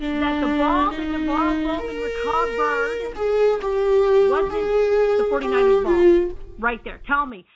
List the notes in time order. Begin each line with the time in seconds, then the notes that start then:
0.00 D4
0.90 D#4
1.78 A#4
3.15 G#4
3.61 G4
4.50 G#4
5.41 G4
5.85 F4